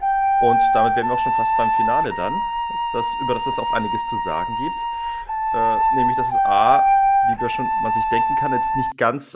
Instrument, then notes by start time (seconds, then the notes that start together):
flute
0.00 G5
1.00 A5
2.09 A#5
5.26 A5
6.30 G5
7.37 A5